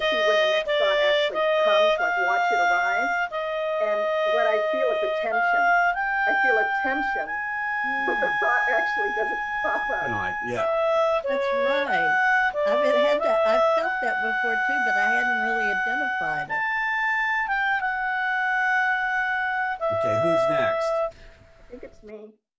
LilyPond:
\new Staff \with { instrumentName = "clarinet" } { \time 4/4 \tempo 4 = 91 dis''4 d''4 dis''4 f''4~ | f''4 dis''2. | f''4 g''2 gis''4~ | gis''1 |
e''4 cis''4 fis''4 d''4 | e''4 fis''2.~ | fis''4 a''4. g''8 fis''4~ | fis''2 e''2 | }